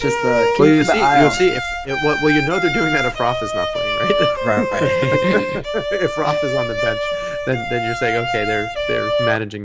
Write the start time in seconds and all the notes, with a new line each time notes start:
0.00 A#4
0.61 F5
1.88 G5
2.50 F5
3.15 D#5
3.75 D5
4.35 C5
5.64 D5
7.52 F5
8.75 D5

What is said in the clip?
just uh, keep well, you see, you'll out. see if it, well, well, you know they're doing that if Roth is not playing, right? Right. if Roth is on the bench, then then you're saying okay, they're they're managing